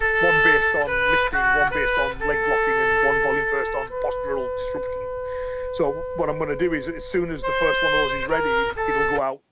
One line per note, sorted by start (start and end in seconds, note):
0.00 0.85 A4
0.87 1.30 B4
1.32 1.70 F#4
1.70 2.13 B4
2.20 3.90 A4
3.90 7.42 B4
7.42 8.28 C5
8.29 8.72 A#4
8.76 9.19 A4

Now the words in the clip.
One based on lifting, one based on leg blocking, and one volume first on postural disruption. So what I'm going to do is as soon as the first one of those is ready, it'll go out.